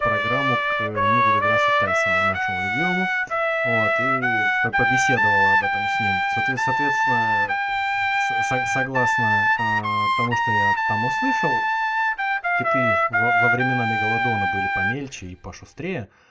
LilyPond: \new Staff \with { instrumentName = "trumpet" } { \time 4/4 \tempo 4 = 128 d''2 cis''4 d''4 | e''4 fis''2 e''4~ | e''4 fis''4 g''4 a''4 | g''2 a''2 |
g''2. a''4~ | a''8 ais''8 c'''4 ais''4 a''4~ | a''2 g''8 f''8 e''4 | f''4 g''2. | }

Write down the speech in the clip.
программу к Нилу Деграссу Тайсону, нашему любимому, вот, и по- побеседовала об этом с ним. Соответ- Соответственно, со- согласно э, тому, что я там услышал, киты во, во времена Мегалодона были помельче и пошустрее,